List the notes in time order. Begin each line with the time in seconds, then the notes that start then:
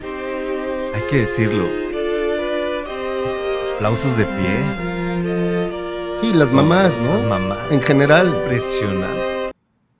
0.00 C4 D#4 G4 C5
0.93 F4 G#4
1.42 D#4
1.92 D4 A4 D5
2.38 B4
2.84 C4 G4 C5 D#5
3.35 A#3
3.77 A3 C4 F5
4.29 G3
4.76 F3 F4 A#4
5.23 A4 D#5
5.69 A#3 A#4 D5
7.60 B3 G4 D5
8.55 C4 C5 D#5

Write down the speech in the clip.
hay que decirlo, aplausos de pie. Sí, las Son mamás, ¿no? Las mamás. En general. Impresionante.